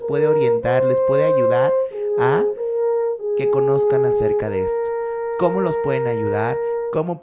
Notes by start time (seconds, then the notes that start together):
0.00 A#4
0.62 C5
1.91 G#4
2.56 A#4
3.19 G#4
4.44 A#4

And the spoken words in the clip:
puede orientar, les puede ayudar a que conozcan acerca de esto. Cómo los pueden ayudar, cómo